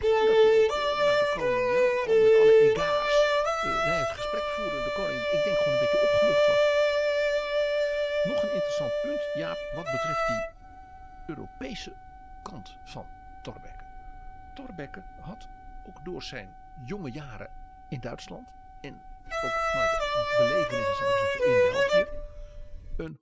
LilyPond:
\new Staff \with { instrumentName = "violin" } { \time 4/4 \tempo 4 = 87 a'4 d''4 b'4 a'4 | d''4 e''4 d''2~ | d''1~ | d''2~ d''16 e''4 fis''8.~ |
fis''1~ | fis''1~ | fis''1 | e''4 d''4 cis''4 b'8 cis''16 d''16 | }